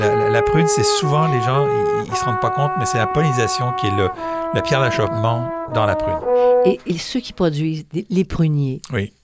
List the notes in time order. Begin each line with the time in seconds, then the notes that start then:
0.00 G#4
1.02 F#4
1.53 G#4
2.11 F#4
4.16 E4
5.70 D#4
6.23 B3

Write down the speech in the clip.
La, la- la prune, c'est souvent, les gens, ils ne se rendent pas compte, mais c'est la pollinisation qui est le, la pierre d'achoppement dans la prune. Et, et ceux qui produisent des- les pruniers, Oui.